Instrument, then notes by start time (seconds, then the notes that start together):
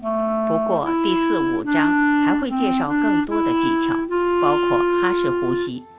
clarinet
0.00 A3
0.82 E4
1.63 D4
2.47 C4
2.86 D4
3.27 E4
4.07 F4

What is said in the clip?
不过第四五章。还会介绍更多的技巧，包括哈式呼吸、